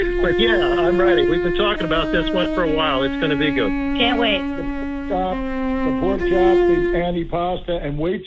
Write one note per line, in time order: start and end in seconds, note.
0.00 1.75 F4
1.75 2.64 D#4
2.64 5.29 C#4
5.29 6.17 C4
6.19 7.07 F4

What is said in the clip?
but yeah, I'm ready. We've been talking about this one for a while. It's going to be good. Can't wait. The pork chop, the pork chop, the antipasta, and wait